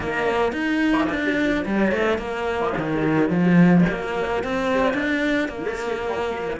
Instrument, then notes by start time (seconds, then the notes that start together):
cello
0.00 A#3
0.52 D#4
1.09 D4
1.65 G3
1.91 A3
2.18 A#3
2.77 D#3
3.29 F3
3.89 A#3
4.43 C4
4.93 D4
5.48 A#3